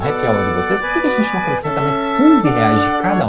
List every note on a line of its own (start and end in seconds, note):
0.00 0.79 B2
0.00 0.80 A4
0.00 1.61 D5
0.00 0.81 F#5
0.81 1.62 B3
0.81 1.62 B4
0.81 1.01 G#5
1.03 1.21 F#4
1.21 1.61 G#5
1.62 2.41 C#4
1.62 3.24 A4
1.62 2.43 E5
1.62 2.44 A5
2.41 3.22 D4
2.41 3.03 D5
2.41 3.24 F#5
3.03 3.23 C#5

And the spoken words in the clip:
happy hour de vocês, por que, que a gente não acrescenta mais 15 reais de cada